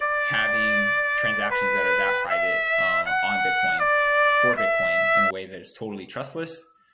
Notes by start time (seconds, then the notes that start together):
0.00 D5
1.50 B4
2.29 E5
3.05 F#5
3.79 D5
4.56 E5